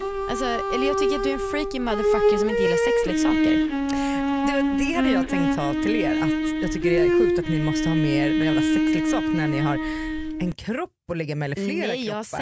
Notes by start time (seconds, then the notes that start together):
0.00 G4
1.86 G#4
2.48 A#4
3.06 D#4
3.69 C#4
4.93 C4
5.29 C#4
5.57 D#4
6.82 F4
7.43 D#4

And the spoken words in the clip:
alltså. Eller jag tycker att du är en freaky motherfucker som inte gillar sexleksaker. Det, det hade jag tänkt ta till er, att jag tycker det är sjukt att ni måste ha med er någon jävla sexleksak när ni har en kropp att ligga med eller flera Nej jag har kroppar.